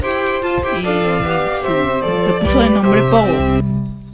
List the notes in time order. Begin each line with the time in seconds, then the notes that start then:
0.00 E4 G4 C5 G5
0.41 F4 A5
0.62 E4 G4 G5
0.83 D4 A4 D5 F5
1.02 C4
1.22 B3 G4
1.61 C4 C5 E5
2.01 F3 A4 D5
2.43 G3 G4 B4
2.80 C3 C5 E5
3.22 C4 G4